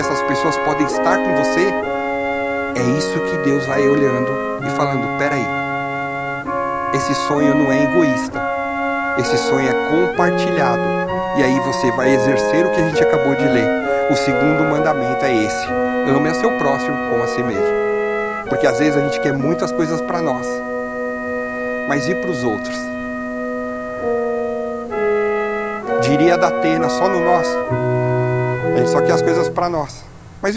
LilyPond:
<<
  \new Staff \with { instrumentName = "trumpet" } { \time 4/4 \tempo 4 = 65 cis''4 dis''4 f''4 dis''4~ | dis''4 f''2 cis''4 | dis''4 f''4 fis''4 gis''4 | ais''4 gis''4 fis''4 f''4 |
fis''4 dis''2 e''4 | fis''4 dis''2.~ | dis''2. e''4 | fis''4 dis''4 b'2 | }
  \new Staff \with { instrumentName = "horn" } { \time 4/4 gis'2. ais'4 | gis'1~ | gis'2 ais'4 cis''4~ | cis''4 c''4 cis''8 dis''8 cis''4~ |
cis''4 b'2. | cis''4 b'2.~ | b'1 | cis''4 b'4 fis'4 gis'4 | }
  \new Staff \with { instrumentName = "trombone" } { \time 4/4 f'4 dis'4 cis'2 | c'4 cis'2 f'4 | dis'4 cis'2 gis'4 | fis'8 f'8 dis'4 ais'4 gis'4 |
fis'2. gis'4 | fis'1~ | fis'2. gis'4 | fis'4. e'8 dis'4 b4 | }
  \new Staff \with { instrumentName = "tuba" } { \time 4/4 cis'4 c'4 cis'4 fis4 | gis4 cis2 cis'4 | c'4 cis'4 ais4 f4 | fis4 gis4 ais8 c'8 cis'8 b8 |
ais4 b4. ais8 gis4 | ais4 b2.~ | b2 ais4 gis4 | ais4 b4 b,4 e4 | }
>>